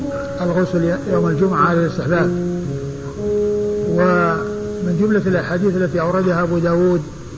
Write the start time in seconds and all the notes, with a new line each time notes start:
0.00 C#4
1.06 G#3
1.56 F#3
2.14 F3
2.64 C#3
3.17 G#3
5.27 C#3